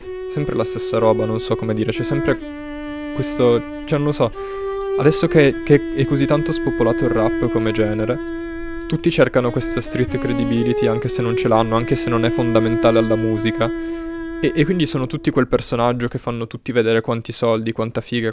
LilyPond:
\new Staff \with { instrumentName = "viola" } { \time 4/4 \tempo 4 = 125 fis'1 | e'4 d'2.~ | d'4 g'2 f'8 e'8~ | e'1~ |
e'2.~ e'8 dis'8 | e'8 dis'8 cis'4 gis'4 fis'4 | e'1~ | e'1 | }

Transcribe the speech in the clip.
sempre la stessa roba, non so come dire, c'è sempre questo, cioè non lo so, adesso che, che è così tanto spopolato il rap come genere, tutti cercano questa street credibility anche se non ce l'hanno, anche se non è fondamentale alla musica. E, e quindi sono tutti quel personaggio che fanno tutti vedere quanti soldi, quanta figa,